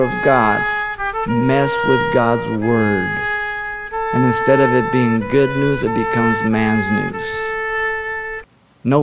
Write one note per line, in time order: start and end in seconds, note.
0.00 0.98 G#4
0.98 1.13 G4
1.13 1.27 A4
1.27 2.57 A#4
2.61 3.91 G#4
3.91 5.20 A4
5.20 5.85 B4
5.85 6.50 A4
6.51 7.12 G#4
7.12 8.43 A4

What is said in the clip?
of God mess with God's word. And instead of it being good news, it becomes man's news. No